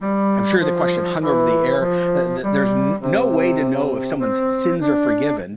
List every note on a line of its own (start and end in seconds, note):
0.00 0.59 G3
0.59 1.19 F3
1.22 1.79 E3
1.79 2.39 F3
2.43 3.00 G3
3.00 4.18 C3
4.18 4.78 C4
4.79 5.39 D4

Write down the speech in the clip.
I'm sure the question hung over the air. Uh, there's n- no way to know if someone's sins are forgiven.